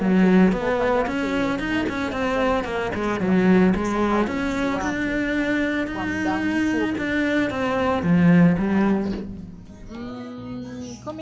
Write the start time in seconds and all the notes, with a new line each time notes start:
0.00 F#3
0.52 B3
1.06 C#4
1.59 D#4
1.89 C#4
2.12 C4
2.64 A#3
2.94 G#3
3.20 F#3
3.75 G#3
4.27 C#4
4.81 D4
5.87 D#4
6.98 D4
7.50 C4
8.02 F3
8.58 G3